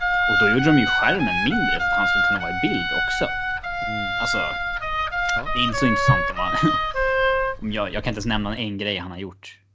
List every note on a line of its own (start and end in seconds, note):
0.00 0.57 F5
0.57 1.18 F#5
1.18 1.49 G#5
1.50 1.79 F#5
1.79 2.39 F5
2.39 3.60 F#5
3.63 4.80 F5
4.80 5.10 D#5
5.10 5.41 F5
5.45 5.72 D#5
5.72 6.33 C#5
6.35 6.94 D#5
6.94 7.54 C5